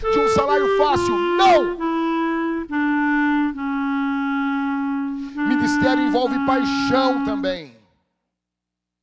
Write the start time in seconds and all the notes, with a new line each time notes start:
0.02 A4
0.47 G4
0.88 F4
1.76 E4
2.69 D4
3.53 C#4
5.34 D4
6.21 C#4